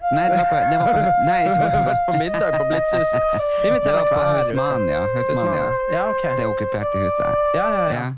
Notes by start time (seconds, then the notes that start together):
0.00 F5
2.25 D#5
3.39 D5
4.54 C5
6.80 D5